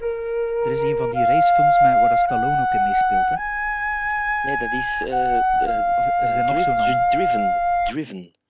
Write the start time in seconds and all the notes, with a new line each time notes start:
0.00 A#4
1.13 F5
2.26 F#5
3.36 G#5
5.10 F#5
5.66 F5